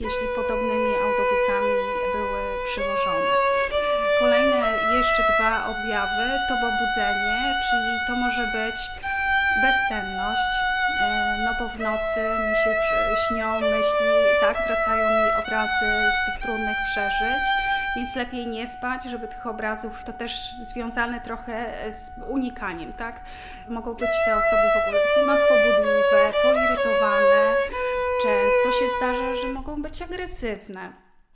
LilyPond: \new Staff \with { instrumentName = "violin" } { \time 4/4 \tempo 4 = 65 b'2. cis''4 | d''4 e''4 fis''2~ | fis''4.~ fis''16 g''4 fis''4~ fis''16~ | fis''8. e''2 d''4 e''16~ |
e''8. fis''4 g''2 fis''16~ | fis''1~ | fis''2 e''4 d''4 | cis''8 d''16 e''16 cis''4 b'2 | }